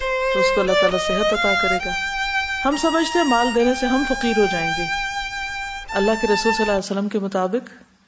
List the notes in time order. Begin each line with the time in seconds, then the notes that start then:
0.00 C5
0.67 D5
0.90 D#5
1.34 F5
1.79 G5
2.71 A#5
3.59 G5
5.88 A5